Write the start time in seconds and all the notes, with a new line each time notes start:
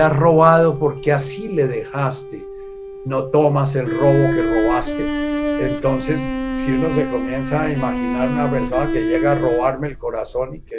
0.00 G4
3.86 E4
4.84 D4
5.83 C4
7.75 B3
8.72 E4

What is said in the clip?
has robado, porque así le dejaste, no tomas el robo que robaste. Entonces, si uno se comienza a imaginar una persona que llega a robarme el corazón y que